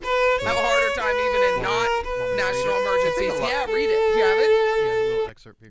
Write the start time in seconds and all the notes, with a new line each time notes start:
0.03 B4
0.38 C#5
1.00 B4
1.63 A#4
2.04 B4
3.66 A4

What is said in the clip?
have a harder time even in Want me- not want me to read national it? emergencies. I think a lot- Yeah, read it. Do you have it? Yeah, there's a little excerpt here.